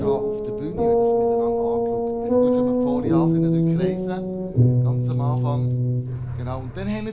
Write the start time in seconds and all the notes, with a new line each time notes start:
0.00 G#3
0.77 A#3
2.28 B3
3.06 E3
3.77 F#3
4.56 B2